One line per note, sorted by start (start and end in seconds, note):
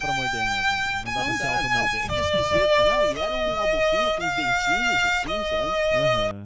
0.00 1.05 G5
1.05 2.08 G#5
2.08 3.13 D5
3.16 4.20 D#5
4.20 5.25 F5
5.27 6.31 D#5